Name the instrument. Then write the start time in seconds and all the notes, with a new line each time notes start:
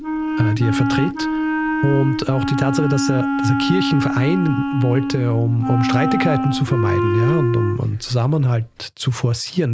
clarinet
0.00 D#4
0.56 C#4
1.13 D#4
2.25 C#4
5.58 C4
6.67 F4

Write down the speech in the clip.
äh, die er vertritt. Und auch die Tatsache, dass er, dass er Kirchen vereinen wollte, um, um Streitigkeiten zu vermeiden, ja, und um, um Zusammenhalt zu forcieren.